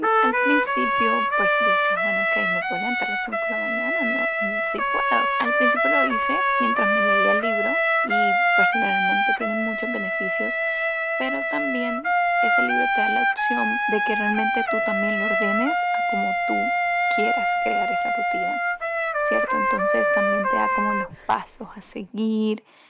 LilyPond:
\new Staff \with { instrumentName = "trumpet" } { \time 4/4 \tempo 4 = 91 a'8 b'8 cis''4 d''4 e''4 | fis''4 e''2~ e''16 cis''8.~ | cis''16 d''8 e''8 cis''4 d''4 e''8.~ | e''16 f''4 g''4 e''4.~ e''16~ |
e''2~ e''16 f''4 g''8.~ | g''16 gis''4. g''8 e''4. f''16~ | f''1~ | f''8 e''8 d''8 c''8 d''4 c''4 | }